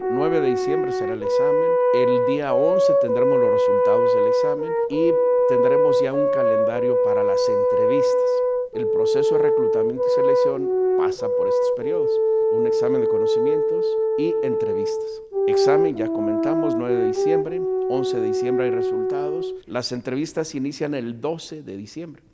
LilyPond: \new Staff \with { instrumentName = "horn" } { \time 4/4 \tempo 4 = 98 fis'2 b'2 | cis''4 b'2~ b'8 ais'8 | b'2 cis''4 b'4~ | b'2~ b'16 a'4.~ a'16~ |
a'16 b'4 fis'4 b'4 a'8.~ | a'1~ | a'4 g'4 e'4. fis'8 | g'8 fis'2.~ fis'8 | }